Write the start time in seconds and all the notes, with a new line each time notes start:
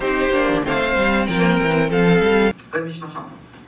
0.00 C4 D#4 G4 C5
0.29 A#3 D4
0.63 A3 C4 C5 F5
0.95 G3
1.26 F3 A#4 G5
1.62 E3
1.90 F3 A4 F5
2.21 G3